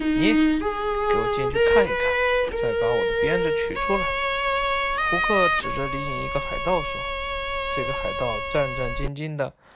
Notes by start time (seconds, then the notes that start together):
0.00 D#4
0.61 G#4
1.55 A#4
1.86 B4
2.51 A#4
3.75 C#5
4.97 D#5
5.62 C#5